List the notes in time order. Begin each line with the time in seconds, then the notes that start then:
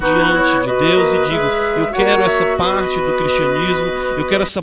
0.00 B3 D#4 F#4 B4
0.32 E4 C#5
0.65 F#4 B4 D#5
0.94 A#3
1.29 G#3 G#4 E5
1.89 F#4 C#5 F#5
1.96 A#3
2.25 E5
2.57 B3 B4 D#5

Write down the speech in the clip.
diante de Deus e digo: eu quero essa parte do cristianismo, eu quero essa